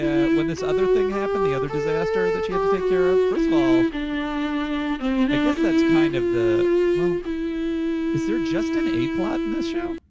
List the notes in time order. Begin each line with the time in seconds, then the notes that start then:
0.01 E4
0.57 F#4
1.11 G4
1.69 A4
2.51 G4
2.78 F#4
3.35 E4
3.92 D4
4.99 C4
5.27 D4
5.56 E4
6.11 F4
7.25 E4